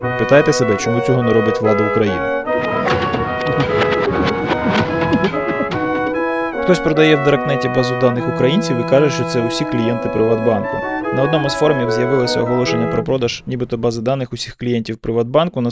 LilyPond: <<
  \new Staff \with { instrumentName = "trumpet" } { \time 4/4 \tempo 4 = 147 dis''4. e''8 fis''4 dis''4 | e''4 fis''4 dis''4 cis''4 | dis''4 e''4 fis''2 | gis''4 e''4 fis''4 gis''4 |
fis''4 e''4 dis''2 | gis''1~ | gis''2 a''4 gis''4~ | gis''4 fis''4. e''4. | }
  \new Staff \with { instrumentName = "horn" } { \time 4/4 b'2 cis''4 b'4~ | b'4 cis''4 b'4. ais'8 | b'2 ais'4 b'4~ | b'4 cis''4 b'2 |
cis''2 b'2~ | b'1 | cis''2. b'4 | cis''2 b'2 | }
  \new Staff \with { instrumentName = "trombone" } { \time 4/4 fis'1 | gis'4 cis'4 dis'8 e'8 fis'4~ | fis'4 gis'4 cis'4 dis'4 | e'4 gis'4 fis'4 e'4 |
cis'4 fis'2. | e'1~ | e'2~ e'8 fis'8 gis'8 fis'8 | e'2 dis'4 gis'4 | }
  \new Staff \with { instrumentName = "tuba" } { \time 4/4 b,4 b4 ais4 b8 ais8 | gis4 ais4 b4 fis4 | b8 ais8 gis4 fis4 b4 | e4 cis'4 dis'4 e'4 |
ais2 b2 | e2. e'8 dis'8 | cis'8 b8 a8 b8 cis'8 dis'8 e'8 dis'8 | cis'8 b8 a4 b4 e4 | }
>>